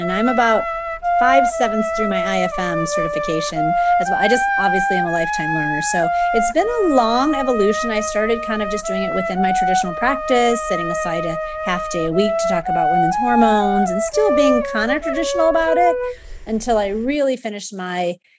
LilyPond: \new Staff \with { instrumentName = "flute" } { \time 4/4 \tempo 4 = 119 e''2 f''4 e''4~ | e''4 d''2 f''4 | g''2 gis''2 | f''4 dis''2.~ |
dis''4. e''4 fis''4 dis''8~ | dis''1 | e''4 fis''4 gis''4 fis''8 e''8 | d''4 cis''8 d''16 e''16 cis''4 b'4 | }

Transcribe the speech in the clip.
And I'm about five sevenths through my IFM certification as well. I just obviously am a lifetime learner. So it's been a long evolution. I started kind of just doing it within my traditional practice, setting aside a half day a week to talk about women's hormones and still being kind of traditional about it until I really finished my